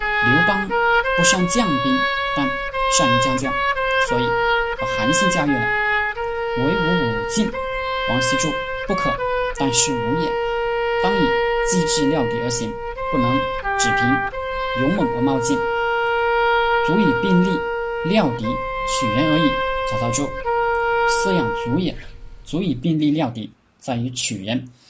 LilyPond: \new Staff \with { instrumentName = "oboe" } { \time 4/4 \tempo 4 = 88 gis'4 ais'8 c''8 cis''2 | c''4 cis''8 c''8 ais'4 c''4 | gis'4 ais'2 c''4~ | c''4 cis''8 b'8 ais'2~ |
ais'2. c''4 | g'4 c''4 ais'2~ | ais'2. c''4~ | c''2 ais'2 | }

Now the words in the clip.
刘邦不善将兵，但善于将将，所以把韩信驾驭了。唯吾武进，王羲之：不可，但是吾也。当以机智料敌而行，不能只凭勇猛而冒进。足以并力料敌取人而已。曹操注：饲养足也，足以并力料敌，在于取人，